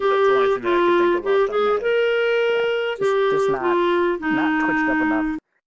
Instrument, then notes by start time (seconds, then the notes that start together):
clarinet
0.00 G4
0.62 F4
1.22 G4
1.49 G#4
1.81 A#4
2.98 G4
3.60 F4
4.18 D#4